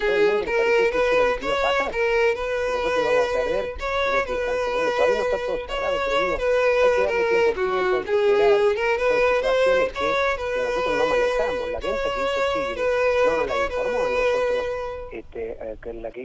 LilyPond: \new Staff \with { instrumentName = "violin" } { \time 4/4 \tempo 4 = 127 gis'4 ais'4 b'4 cis''4 | ais'4 b'2. | cis''4 b'2. | cis''4. b'4. ais'4 |
fis'4 gis'4. ais'8 b'4 | c''4 cis''4 b'2~ | b'4 cis''2 b'4~ | b'8 cis''8 b'2. | }